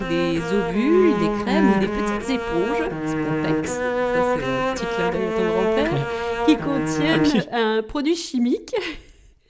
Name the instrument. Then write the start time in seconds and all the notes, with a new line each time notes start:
cello
0.00 C4
0.37 A#3
0.73 G#3
1.46 G3
1.85 G#3
2.21 A#3
2.90 D#3
3.66 B3
4.40 C4
4.76 A#3
5.13 A3
5.86 A#3
6.59 D#3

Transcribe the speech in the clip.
des ovules, des crèmes ou des petites éponges, Spontex. Ça, c'est un petit clin d'œil à ton grand-père. Ouais. Qui contiennent un produit chimique